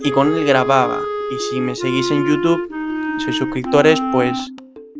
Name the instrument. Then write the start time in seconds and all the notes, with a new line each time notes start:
clarinet
0.00 G#4
1.77 F4
2.68 D#4
3.62 C4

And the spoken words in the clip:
y con él grababa. Y si me seguís en YouTube, sois suscriptores, pues